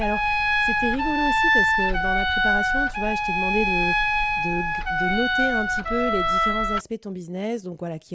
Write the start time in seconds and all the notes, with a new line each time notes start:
0.00 G#5
0.98 A5
1.93 F#5
2.93 G#5
4.85 F#5
5.84 E5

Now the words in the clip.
Alors, c'était rigolo aussi parce que dans la préparation, tu vois, je t'ai demandé de, de, de, noter un petit peu les différents aspects de ton business, donc voilà, qui